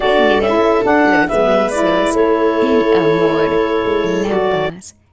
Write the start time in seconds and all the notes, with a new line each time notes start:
0.00 D4 F#4 A4 D5
0.39 C#4 E5
0.46 E4
0.83 D4 F#5
1.28 G#3 B3 B4 E5
1.70 E4 D5
2.13 A3 A4 C#5
3.84 G#3
4.27 F#3 F#4 D5